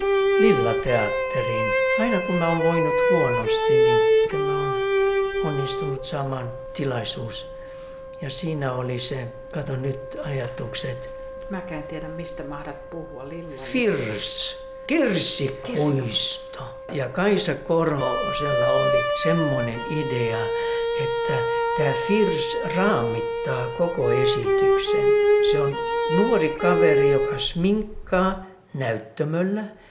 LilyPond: \new Staff \with { instrumentName = "violin" } { \time 4/4 \tempo 4 = 70 g'4 c''2 b'4 | a'4 g'2 c''4~ | c''1~ | c''1~ |
c''1~ | c''4 d''2 ais'4~ | ais'1 | gis'8 g'8 gis'4 ais'4 gis'4 | }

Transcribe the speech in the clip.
Lillateatterin. Aina kun mä oon voinut huonosti, niin mä oon onnistunut saman tilaisuus. Ja siinä oli se, kato nyt ajatukset. Mäkään tiedä, mistä mahdat puhua Lillanissa. Firs, kirsikuisto. Ja Kaisa Korhosella oli semmoinen idea, että tämä Firs raamittaa koko esityksen. Se on nuori kaveri, joka sminkkaa näyttämöllä,